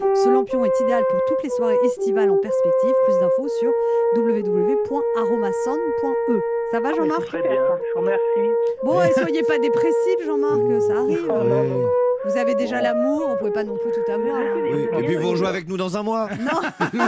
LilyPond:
\new Staff \with { instrumentName = "horn" } { \time 4/4 \tempo 4 = 123 g'4 c''2 b'4 | g'4 c''2 ais'4~ | ais'4 gis'4 ais'2~ | ais'2. c''4 |
ais'2 c''4 ais'4~ | ais'4 gis'2 ais'4 | b'4 cis''4 dis''4 cis''8 gis'8 | ais'1 | }